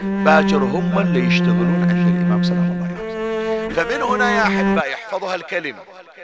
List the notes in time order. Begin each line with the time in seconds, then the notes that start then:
0.00 G3
0.74 F3
2.96 A3
3.72 A#3
4.07 G#3
4.42 G3